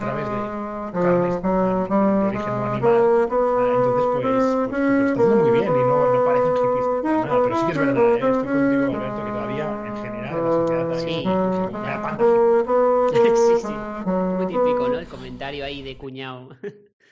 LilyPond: \new Staff \with { instrumentName = "bassoon" } { \time 4/4 \tempo 4 = 128 gis2 f4 fis4 | g4 gis4 ais4 b4~ | b4 c'4 cis'4 ais4 | b2. dis'8 b8 |
e'8 cis'8 ais8 c'8 cis'4 gis4~ | gis2 e2 | fis4 gis4 ais4 b4 | ais4 gis4 fis4 b4 | }